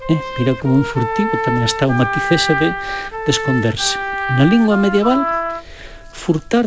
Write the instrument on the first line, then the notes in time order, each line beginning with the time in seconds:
oboe
0.00 C5
0.64 A#4
0.94 A4
1.87 G4
3.11 A4
3.77 G4
4.69 F4
5.01 E4